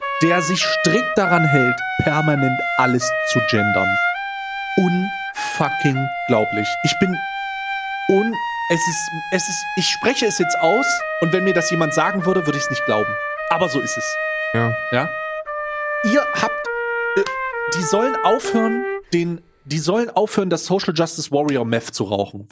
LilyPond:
\new Staff \with { instrumentName = "trumpet" } { \time 4/4 \tempo 4 = 101 cis''4 dis''4 f''4 fis''4 | f''4 dis''4 f''4 g''4~ | g''4 gis''8 g''8 f''2 | g''2 ais''4 gis''4~ |
gis''4. f''4 dis''4.~ | dis''8 d''2 dis''4.~ | dis''2 d''2 | ais'4 c''8 ais'8 a'4 g'4 | }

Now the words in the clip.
der sich strikt daran hält, permanent alles zu gendern. Unfucking glaublich. Ich bin un, es ist, es ist, ich spreche es jetzt aus und wenn mir das jemand sagen würde, würde ich es nicht glauben. Aber so ist es. Ja. Ja. Ihr habt, äh, die sollen aufhören, den die sollen aufhören, das Social Justice Warrior Meth zu rauchen.